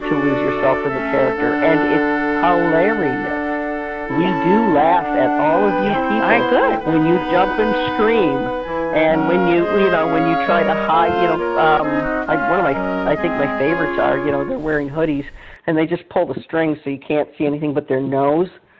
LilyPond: <<
  \new Staff \with { instrumentName = "flute" } { \time 4/4 \tempo 4 = 132 d''2 e''4 fis''4~ | fis''1~ | fis''4 a''4. g''8 fis''4 | g''2 fis''8 g''8 fis''4~ |
fis''2. gis''4 | fis''8 f''8 dis''4 f''4 dis''4 | f''4 cis''4 dis''4 f''4 | dis''2 cis''2 | }
  \new Staff \with { instrumentName = "oboe" } { \time 4/4 a'1~ | a'1~ | a'1 | b'4 c''2 b'4~ |
b'1 | ais'4 c''4 cis''2 | c''4 ais'4 gis'8 fis'8 f'4 | ais'4 gis'2. | }
  \new Staff \with { instrumentName = "clarinet" } { \time 4/4 fis'2 cis'4 d'4~ | d'1~ | d'4 e'2 d'4~ | d'4 e'2 dis'4~ |
dis'2. e'8 dis'8 | cis'4 gis'2 ais'4 | f'2 dis'4 cis'4~ | cis'4 c'4 f'2 | }
  \new Staff \with { instrumentName = "bassoon" } { \time 4/4 d'2 a4 d4~ | d2. d'4~ | d'4 cis'2 d'4 | b4 c'4 b8 a8 b4~ |
b2. e4 | fis4 gis4 cis'4 g4 | a4 ais4 c'4 cis'4 | fis4 gis4 cis2 | }
>>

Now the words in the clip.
to, to lose yourself in the character, and it's hilarious. We Yeah. do laugh at all of you Yes. people All right, good. when you jump and scream, and when you you know when you try to hide. You know, um, I one of my I think my favorites are you know they're wearing hoodies and they just pull the strings so you can't see anything but their nose